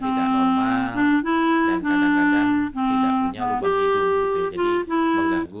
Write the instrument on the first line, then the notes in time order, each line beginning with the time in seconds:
clarinet
0.01 C4
0.93 D4
1.23 E4
1.81 D4
2.72 C4
3.36 B3
3.61 G4
4.54 F4
4.86 E4